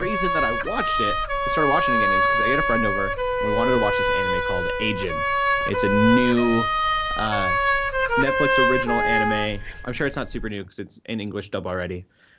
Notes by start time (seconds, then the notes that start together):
0.00 C#5
0.65 D#5
1.27 C#5
3.17 B4
5.08 C#5
5.72 B4
6.36 D#5
7.30 C#5
7.92 C5
8.08 A#4
8.24 C5
8.86 G#4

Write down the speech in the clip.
reason that I watched it, started watching it again, is because I had a friend over and we wanted to watch this anime called Ajin. It's a new uh, Netflix original anime. I'm sure it's not super new because it's in English dub already.